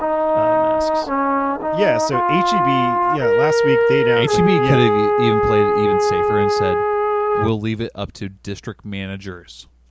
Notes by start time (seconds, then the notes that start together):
0.00 D#4
1.06 C#4
1.61 D#4
2.11 F4
3.19 A#4
4.27 G#4